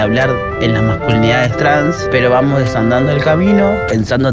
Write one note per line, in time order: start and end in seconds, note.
0.00 0.51 G3
0.00 0.98 G4
0.00 0.49 B4
0.00 0.50 D5
0.50 1.02 E3
0.50 0.97 C#5
0.50 0.99 E5
0.97 1.50 D3
0.97 1.47 A4
0.97 1.46 D5
0.97 1.49 F5
1.48 1.76 E3
1.48 3.43 G4
1.48 1.96 C5
1.48 1.97 E5
1.78 1.98 F3
1.97 2.47 G3
1.97 2.47 B4
1.97 2.46 D5
2.47 2.96 C4
2.47 3.92 C5
2.47 3.45 E5
2.96 3.45 B3
3.43 3.92 A3
3.43 3.92 A4
3.43 3.92 F5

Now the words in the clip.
hablar en las masculinidades trans, pero vamos desandando el camino, pensando